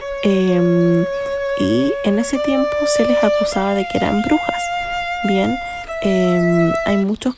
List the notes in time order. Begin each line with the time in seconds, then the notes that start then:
0.00 C#5
2.34 D5
3.51 F5
5.87 E5